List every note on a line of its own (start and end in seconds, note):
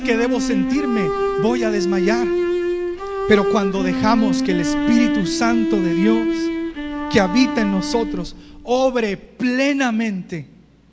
0.00 0.75 C4
0.75 1.46 G4
1.46 2.96 F4
2.98 3.73 G4
3.75 4.48 C4
4.48 5.23 D4
5.23 6.73 E4
6.75 8.25 D4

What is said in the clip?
que debo sentirme, voy a desmayar. Pero cuando dejamos que el Espíritu Santo de Dios, que habita en nosotros, obre plenamente,